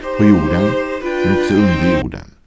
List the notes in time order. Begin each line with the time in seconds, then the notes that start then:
0.00 D#4 G4 C5
0.99 D4 F4 B4 G5
1.55 C4 D#4 C5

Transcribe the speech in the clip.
På jorden, men också under jorden.